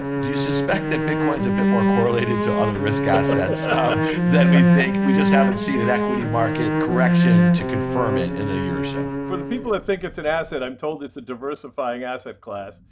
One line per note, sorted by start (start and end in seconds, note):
0.00 0.69 C#3
0.71 1.38 D#3
1.38 2.06 G3
2.06 2.75 G#3
2.76 3.45 C#3
3.45 4.14 D#3
4.15 4.84 F3
4.84 5.52 G3
5.52 6.21 G#3
6.22 6.89 D#3
6.89 7.58 F3
7.59 8.26 C3
8.26 9.64 C#3